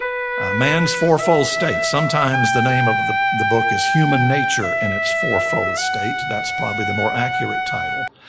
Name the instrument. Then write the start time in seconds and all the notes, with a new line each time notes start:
trumpet
0.00 B4
1.18 E5
2.31 G5
4.62 E5
5.77 F#5